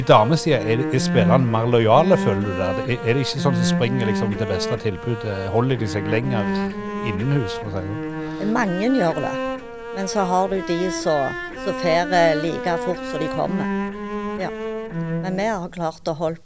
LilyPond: \new Staff \with { instrumentName = "cello" } { \time 4/4 \tempo 4 = 125 ais4 dis4 f4 ais,4 | g4 c'4 ais4 f4 | g4 a4 ais2 | dis4 g4 gis4 ais4 |
dis2 dis'8 d'8 c'4 | ais2 e'4 f'4 | c'4 d'4 b4 c'4 | g4 gis4 a4 e4 | }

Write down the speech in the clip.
damesida, er, er spillerne mer lojale, føler du det? Er, er det ikke sånn som springer liksom det beste tilbudet? Holder de seg lenger innenhus, for å si det sånn? Mange gjør det. Men så har du de som fer like fort som de kommer. Ja. Men vi har klart å holde